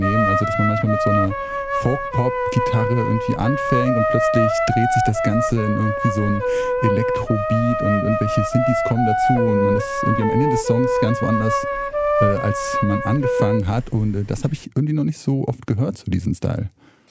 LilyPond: \new Staff \with { instrumentName = "flute" } { \time 4/4 \tempo 4 = 141 dis''4 e''4 dis''4 cis''4~ | cis''4 b'2. | cis''4 dis''4. e''8 fis''4 | e''8 dis''8 cis''2 b'4~ |
b'4 dis''2. | e''4 fis''4 b'4 cis''4 | a'4 b'4 cis''2 | d''4 cis''2 b'4 | }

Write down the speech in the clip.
nehmen. Also, dass man manchmal mit so einer Folk-Pop-Gitarre irgendwie anfängt und plötzlich dreht sich das Ganze in irgendwie so ein Elektrobeat und irgendwelche Synthes kommen dazu und man ist irgendwie am Ende des Songs ganz woanders, äh, als man angefangen hat. Und äh, das habe ich irgendwie noch nicht so oft gehört zu diesem Style.